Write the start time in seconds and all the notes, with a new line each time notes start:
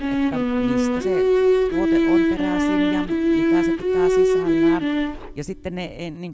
0.00 C#4
0.33 B3
1.00 F#4
1.70 E4
2.36 D4
3.08 E4
3.78 F#4
4.45 E4
4.80 D4